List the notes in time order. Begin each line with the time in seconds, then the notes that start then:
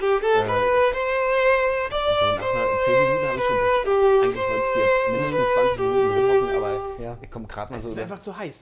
0.00 G4
0.21 A4
0.48 B4
0.93 C5
1.90 D5
2.40 C5
3.37 B4
3.85 G4
4.35 C5
5.31 B4
5.76 G4